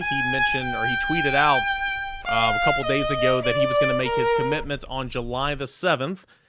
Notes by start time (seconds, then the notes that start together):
0.00 G#5
0.59 G5
2.25 F5
2.82 D#5
3.43 D5
4.04 A#4